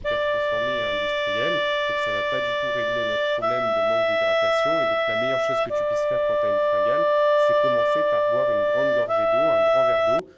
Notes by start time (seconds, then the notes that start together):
0.04 D5
3.40 E5
5.69 D5
9.07 E5